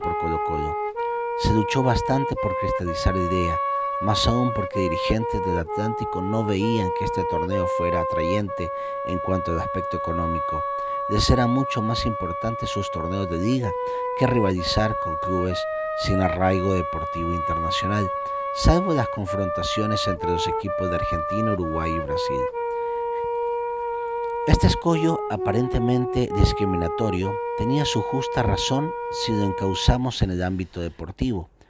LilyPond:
\new Staff \with { instrumentName = "saxophone" } { \time 4/4 \tempo 4 = 64 gis'4 ais'4. c''8 cis''4~ | cis''4 c''8 ais'8 gis'4 ais'4 | c''4 cis''2.~ | cis''2~ cis''8 b'4 cis''8~ |
cis''8 dis''4 cis''2~ cis''8~ | cis''8 d''4 a'8 d''4 cis''8 b'8 | ais'2~ ais'8 gis'8 fis'4 | gis'4 ais'2. | }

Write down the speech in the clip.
por Colo Colo. Se luchó bastante por cristalizar la idea, más aún porque dirigentes del Atlántico no veían que este torneo fuera atrayente en cuanto al aspecto económico. Les era mucho más importante sus torneos de liga que rivalizar con clubes sin arraigo deportivo internacional, salvo las confrontaciones entre los equipos de Argentina, Uruguay y Brasil. Este escollo aparentemente discriminatorio tenía su justa razón si lo encauzamos en el ámbito deportivo